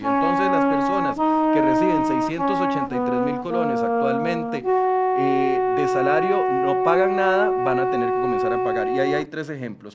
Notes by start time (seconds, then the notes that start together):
0.01 C#4
1.15 D#4
2.33 C#4
2.87 B3
3.45 A#3
4.60 F#4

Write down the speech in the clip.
Y entonces las personas que reciben 683 mil colones actualmente eh, de salario no pagan nada, van a tener que comenzar a pagar. Y ahí hay tres ejemplos.